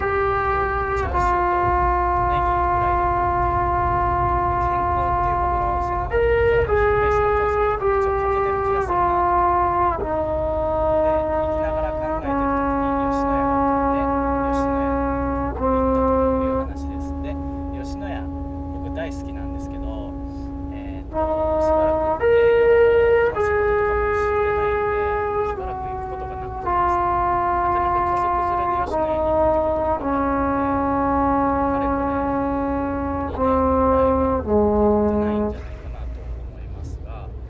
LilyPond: \new Staff \with { instrumentName = "trombone" } { \time 4/4 \tempo 4 = 54 g'4 f'2.~ | f'4. ais'8 gis'4 g'4 | f'4 dis'2 cis'4~ | cis'2 c'4 cis'4~ |
cis'2. dis'4 | ais'4 gis'2 fis'4 | f'2 dis'4 cis'4~ | cis'2 c'4 gis4 | }